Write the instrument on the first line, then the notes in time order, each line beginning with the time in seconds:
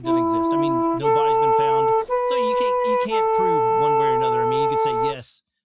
saxophone
0.00 E4
1.00 A4
2.08 B4
3.07 A4